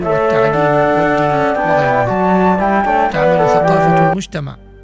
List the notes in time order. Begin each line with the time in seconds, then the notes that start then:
0.00 A3 A4 C#5 E5
0.52 D4 D5 F#5
1.30 C#4
1.55 B3 D4 G5
1.80 E4
2.05 F#3 F#4 A5
2.58 G3 E4 G5
2.84 A3 D4 C#5
3.10 B3 B4 D5 F#5
3.37 A4
3.60 E3 G4 G5
3.90 C#5